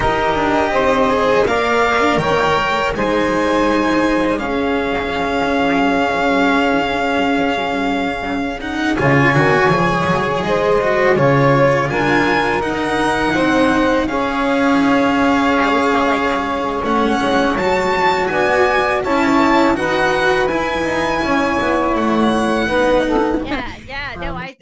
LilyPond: <<
  \new Staff \with { instrumentName = "violin" } { \time 4/4 \tempo 4 = 82 dis''2 f''4 g''4 | gis''2 f''2~ | f''2.~ f''8. fis''16~ | fis''16 gis''2 dis''4 cis''8.~ |
cis''16 gis''4 fis''2 f''8.~ | f''2. fis''4 | a''4 gis''4 a''4 fis''4 | gis''2 fis''2 | }
  \new Staff \with { instrumentName = "saxophone" } { \time 4/4 ais'4 c''4 d''4 cis''4 | c''2 gis'2~ | gis'1~ | gis'16 cis''2 c''4 cis''8.~ |
cis''16 ais'2 c''4 cis''8.~ | cis''1~ | cis''4 d''4 cis''4 b'4~ | b'4 cis''2 b'8 a'8 | }
  \new Staff \with { instrumentName = "cello" } { \time 4/4 g'4. gis'8 ais'2 | dis'2 cis'2~ | cis'2.~ cis'8. dis'16~ | dis'16 f'8 fis'8 gis'4. fis'8 f'8.~ |
f'4~ f'16 dis'2 gis'8.~ | gis'2. cis'4 | fis'2 e'4 fis'4 | e'2. dis'4 | }
  \new Staff \with { instrumentName = "double bass" } { \time 4/4 dis'8 d'8 c'4 ais4 dis4 | gis2 cis'2~ | cis'1~ | cis'16 cis8 dis8 f8 fis8 gis4 cis8.~ |
cis16 d'4 dis'4 c'4 cis'8.~ | cis'2. a8 gis8 | fis4 b4 cis'4 dis'4 | e'8 dis'8 cis'8 b8 a4 b4 | }
>>